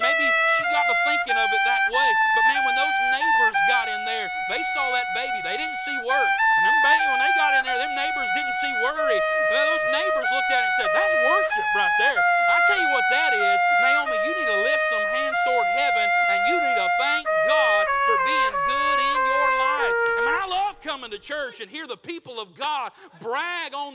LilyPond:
\new Staff \with { instrumentName = "trumpet" } { \time 4/4 \tempo 4 = 94 e''4 f''4 g''4 a''4 | g''4 a''8 g''8 fis''2~ | fis''4. g''8 a''4 g''4 | fis''2 dis''2 |
fis''4 dis''4 gis''4 f''4 | fis''4 f''4 dis''2 | f''2. dis''4 | cis''8 c''8 cis''4 c''4 ais'4 | }